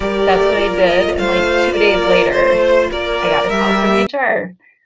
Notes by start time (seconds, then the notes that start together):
0.00 G3 G4 A#4 D5
0.29 A3
0.55 A#3 F4
0.85 D#5
1.17 A3 C5 F5
1.72 A#3 A#4 D5
2.31 A3 C5
2.90 A#3 A#4 D5
3.48 G3 G4 E5